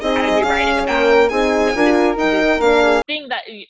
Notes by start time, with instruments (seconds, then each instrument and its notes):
0.00 bassoon C4, horn D#4, flute G#4, violin D#5
0.42 bassoon C#4, horn C#4, violin F5
0.87 bassoon A#3, flute A#4, violin G5
1.28 bassoon C4, horn D#4, flute G#4, violin G#5
1.73 bassoon D4, horn F4, flute A#4
2.15 bassoon D#4, horn D#4, violin G5
2.60 bassoon A#3, horn D4, violin F5
2.82 flute G#4